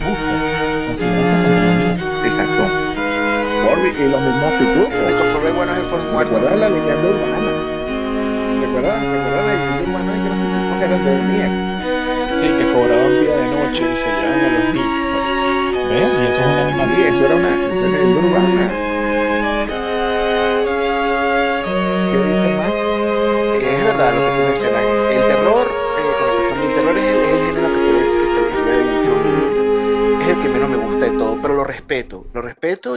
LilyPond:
<<
  \new Staff \with { instrumentName = "violin" } { \time 4/4 \tempo 4 = 61 fis''4 f''4 fis''4 f''8 fis''16 gis''16 | fis''4 f''8 dis''2~ dis''8~ | dis''4 f''4 fis''2~ | fis''2 gis''4 ais''4 |
gis''2 ais''4 gis''4 | fis''4 f''4 dis''2 | f''4 dis''4 cis''4 c''4 | ais'4. gis'2~ gis'8 | }
  \new Staff \with { instrumentName = "violin" } { \time 4/4 ais'4 gis'4 fis'4 b'4 | ais'4 gis'8 fis'2~ fis'8~ | fis'4 gis'4 ais'2 | b'2. cis''4 |
dis''4 cis''2 c''8. d''16 | dis''4 cis''2 c''4 | cis''4 c''4 ais'4. gis'8~ | gis'4 g'4 gis'2 | }
  \new Staff \with { instrumentName = "viola" } { \time 4/4 dis'4 d'4 dis'2~ | dis'8 c'8 d'4 ais2 | c'4 cis'2. | dis'8 e'8 fis'8 dis'8 e'4. fis'8~ |
fis'4 f'4 fis'8 f'8 dis'4 | gis'2 ais'4 gis'4~ | gis'2~ gis'8 g'16 f'16 dis'4 | f'4 dis'8. cis'16 c'2 | }
  \new Staff \with { instrumentName = "cello" } { \time 4/4 dis4 f4 dis4 gis4 | ais4 ais,4 dis2 | gis4 cis4 fis2 | b8 cis'8 dis'8 b8 e'8 dis'8 cis'4 |
b4 cis'4 fis4 gis4 | c'4 cis'4 fis4 gis4 | cis4 gis4 ais4 c'4 | cis'8 ais8 dis'8 dis8 gis2 | }
>>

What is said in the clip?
gusta, consideran que son demoníacos. Exacto. Furby y los mismos pitufos. El único Furby bueno es el Furby muerto. Recuerda la leyenda urbana. ¿Recuerda, recuerda la leyenda urbana de que los pitufos eran demoníacos. Sí, que cobraban vida de noche y se llevaban a los niños, marico. ¿Ve? Y eso es una animación. Sí, eso era una esa es leyenda urbana. ¿Qué dice Max? Es verdad lo que tú mencionas. El terror, eh, con respecto a mí, el terror es el, es el, género que podría decir que estaría de último en mi lista. Es el que menos me gusta de todo, pero lo respeto, lo respeto